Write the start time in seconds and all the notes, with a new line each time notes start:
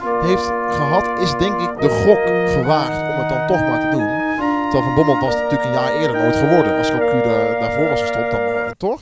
0.00 A#3 F4 A#4 D5
1.77 F#3 A#3 D#5
2.23 F3
2.63 D#3 D#4 F#5
3.50 D#4 G5
3.98 G#5
4.37 D4 F4 A#5
5.25 A#3 A#4 D5
6.12 D#4 D#5 G5
6.97 A#3 D5 F5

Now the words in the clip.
heeft gehad, is denk ik de gok gewaagd om het dan toch maar te doen. Terwijl Van Bommel was het natuurlijk een jaar eerder nooit geworden. Als Cocu daar, daarvoor was gestopt, dan wel- toch?